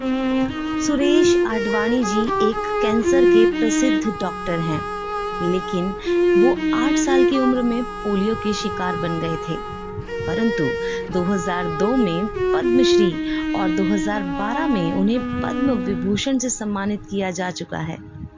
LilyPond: \new Staff \with { instrumentName = "viola" } { \time 4/4 \tempo 4 = 119 c'4 dis'4 f'4 ais'4 | gis'8 g'8 gis'4 f'4 dis'4 | gis'1 | f'4 dis'4 f'8 g'8 gis'4~ |
gis'1 | ais'2 gis'2~ | gis'8 fis'8 f'4 dis'2 | cis'2 b2 | }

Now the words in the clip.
सुरेश आडवाणी जी एक कैंसर के प्रसिद्ध डॉक्टर हैं, लेकिन वो आठ साल की उम्र में पोलियो के शिकार बन गए थे। परंतु 2002 में पद्मश्री और 2012 में उन्हें पद्म विभूषण से सम्मानित किया जा चुका है।